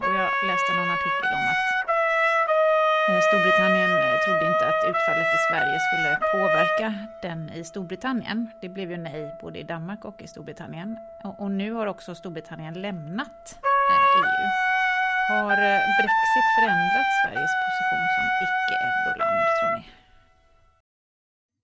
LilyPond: \new Staff \with { instrumentName = "trumpet" } { \time 4/4 \tempo 4 = 97 cis''2 fis''4 e''4 | dis''1 | e''4 fis''4 dis''4 e''4~ | e''1~ |
e''1~ | e''2 cis''4 fis''4~ | fis''4 g''4 a''4 g''4 | fis''2. e''4 | }